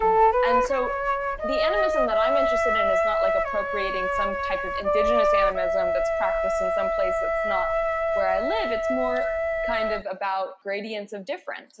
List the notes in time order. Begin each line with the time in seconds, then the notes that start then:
0.00 A4
0.32 B4
0.69 C#5
1.38 D#5
2.07 E5
3.44 C#5
4.83 D5
5.53 E5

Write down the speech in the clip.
Mm. and so the animism that i'm interested in is not like appropriating some type of indigenous animism that's practiced in some place that's not where i live. It's more kind of about gradients of difference.